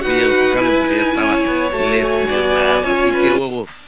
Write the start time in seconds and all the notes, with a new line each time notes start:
0.00 D#4 F#4 B4 F#5
0.56 E4 G#5
0.86 D#4
1.15 C#4 C#5
1.46 B3
1.71 A3 F#4 A5
2.02 G#5
2.28 B3 D5
2.83 C#4 F4 C#5
3.12 B4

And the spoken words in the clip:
pidiendo su cambio porque ya estaba lesionado. Así que hubo,